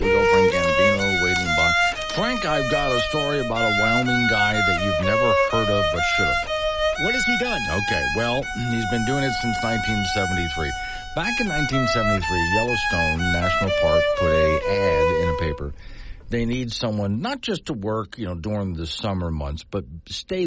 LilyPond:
\new Staff \with { instrumentName = "violin" } { \time 4/4 \tempo 4 = 123 ais'4 cis''4 fis''4 f''4 | dis''2.~ dis''16 f''8.~ | f''16 fis''4 f''8 dis''8 cis''4 dis''8.~ | dis''16 f''4 dis''4 fis''4 gis''8.~ |
gis''4~ gis''16 fis''2~ fis''8.~ | fis''2. gis''8 fis''8 | e''4 a''4 gis''4 fis''8 e''8 | d''4 cis''4 b'2 | }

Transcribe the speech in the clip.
We go Frank Gambino waiting by. Frank, I've got a story about a Wyoming guy that you've never heard of but should have. What has he done? Okay, well, he's been doing it since 1973. Back in 1973, Yellowstone National Park put a ad in a paper. They need someone not just to work, you know, during the summer months, but stay